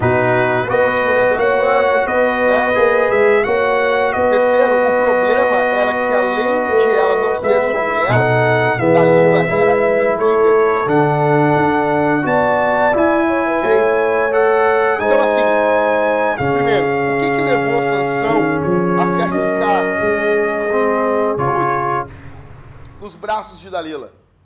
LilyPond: <<
  \new Staff \with { instrumentName = "trumpet" } { \time 4/4 \tempo 4 = 87 b'4 dis''4 fis''4 dis''4~ | dis''8 e''8 fis''4 dis''2~ | dis''2~ dis''8. e''4 fis''16~ | fis''8. e''2 cis''4 fis''16~ |
fis''4.~ fis''16 a''4 gis''4~ gis''16~ | gis''8. fis''4 gis''2 f''16~ | f''2. cis''4 | dis''2. cis''4 | }
  \new Staff \with { instrumentName = "horn" } { \time 4/4 fis'4 b'4 cis''4 b'4~ | b'4 cis''4 b'2~ | b'2.~ b'8. a'16~ | a'8. gis'4 b'4 a'4~ a'16~ |
a'4.~ a'16 d''4. cis''16 b'16 cis''16~ | cis''4.~ cis''16 c''2 gis'16~ | gis'1 | ais'4 gis'2. | }
  \new Staff \with { instrumentName = "trombone" } { \time 4/4 dis'4 fis'2. | gis'4 fis'2.~ | fis'2~ fis'8. b8 e'8 dis'16~ | dis'8. b4 e'2 d'16~ |
d'4.~ d'16 fis'4 e'4~ e'16~ | e'8. a'4 dis'2 cis'16~ | cis'1~ | cis'2 c'4 f'4 | }
  \new Staff \with { instrumentName = "tuba" } { \time 4/4 b,4 b4 ais4 b4 | ais8 gis8 ais4 b2~ | b4.~ b16 a4 gis4 b,16~ | b,8. e4 gis4 a4 d16~ |
d8. d'4 b4 e'4 a16~ | a4.~ a16 gis2 cis16~ | cis2~ cis8 dis8 f4 | fis4 gis2 cis4 | }
>>